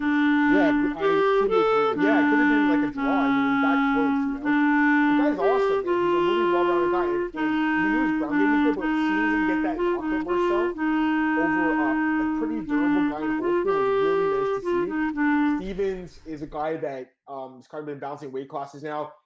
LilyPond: \new Staff \with { instrumentName = "clarinet" } { \time 4/4 \tempo 4 = 123 d'2 g'4 a'4 | d'2 cis'2~ | cis'4 d'2 g'4 | f'2. dis'4~ |
dis'4 d'4 dis'2 | f'8 dis'8 f'4 dis'2~ | dis'2 d'4 dis'8 f'8 | g'2 f'8 dis'8 d'4 | }